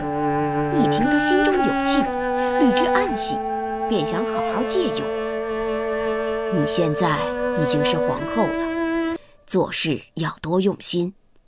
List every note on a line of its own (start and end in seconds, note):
0.00 1.02 D3
1.03 1.53 D4
1.55 2.05 C#4
2.05 3.06 B3
3.07 7.14 A3
7.15 8.17 B3
8.17 9.16 E4